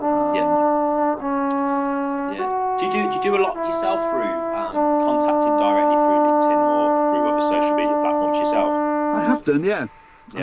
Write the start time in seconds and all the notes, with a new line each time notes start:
0.00 D4
1.20 C#4
2.37 F#4
3.54 E4
4.71 D4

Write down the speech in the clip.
Um, yeah. Yeah. Do you do do you do a lot yourself through um, contacting directly through LinkedIn or through other social media platforms yourself? I have done, yeah. yeah. I